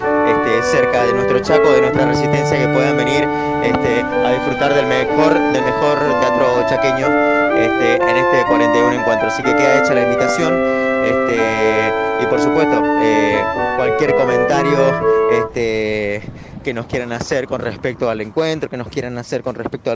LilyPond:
<<
  \new Staff \with { instrumentName = "trumpet" } { \time 4/4 \tempo 4 = 124 d''2. e''4 | fis''1~ | fis''8 g''2 fis''8 g''8 a''8~ | a''2 g''8 f''4 g''8~ |
g''8 a''4 ais''4 a''8 g''8 f''8~ | f''8 g''8 f''8 e''2 g''8~ | g''4. fis''4 a''4.~ | a''8 fis''8 e''8 d''8 cis''8 d''8 cis''4 | }
  \new Staff \with { instrumentName = "horn" } { \time 4/4 a'4 b'2 a'4~ | a'1~ | a'8 b'4 a'2~ a'8~ | a'8 d''4 e''4 d''4. |
c''4. d''4 e''4 d''8~ | d''4. c''2 a'8~ | a'1 | d''8 cis''8 b'8 a'8 gis'4 a'4 | }
  \new Staff \with { instrumentName = "trombone" } { \time 4/4 fis'2 g'4 cis'4 | d'1~ | d'4. e'4 d'4 e'8~ | e'8 f'4 e'4 a'4 g'8~ |
g'8 f'2 e'4 a'8~ | a'8 g'2. e'8~ | e'2 d'4. e'8 | fis'4 b4 e'2 | }
  \new Staff \with { instrumentName = "tuba" } { \time 4/4 d'4 b4 g4 a4 | d2~ d8 d'4 c'8~ | c'8 b4 cis'4 d'4 cis'8~ | cis'8 b4 cis'4 d'4 e'8~ |
e'8 f'4 d'4 cis'4 d'8 | c'8 b4 c'2 cis'8~ | cis'4. d'2 cis'8 | b8 a8 gis8 fis8 e4 a4 | }
>>